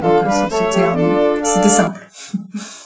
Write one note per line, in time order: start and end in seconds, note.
0.00 0.24 D3
0.00 0.23 F4
0.00 0.25 A4
0.00 0.48 F5
0.24 0.47 G3
0.24 0.50 D4
0.24 0.50 B4
0.50 0.94 A3
0.50 0.70 A4
0.50 0.96 C#5
0.50 0.94 E5
0.70 0.93 G4
0.94 1.87 D4
0.94 1.40 F4
0.94 1.42 A4
0.94 1.41 D5
1.40 1.87 A4
1.40 1.87 D5
1.40 1.87 F5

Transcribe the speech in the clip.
Donc c'était un c'était simple.